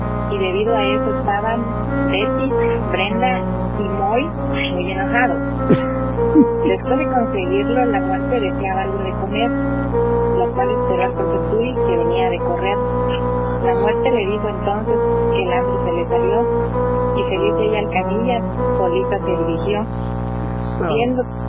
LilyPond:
\new Staff \with { instrumentName = "bassoon" } { \time 4/4 \tempo 4 = 97 gis4 c'4 gis4 cis'8 c'8 | ais8 gis8 fis4 gis4 cis4 | cis'4 c'4 ais4 c'4 | cis'2 gis4 cis'4 |
ais4 b4 e4 ais4 | b2 ais4 gis4 | ais4 b4 ais4 b4 | e4 fis4 b4 e4 | }